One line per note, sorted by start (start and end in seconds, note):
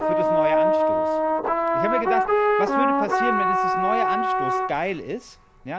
0.00 1.43 D#4
1.47 2.05 E4
2.05 2.26 F#4
2.27 2.67 G#4
2.67 3.08 C#4
3.10 4.73 F#4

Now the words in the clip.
für das neue Anstoß. Ich habe mir gedacht, was würde passieren, wenn es das neue Anstoß geil ist? Ja,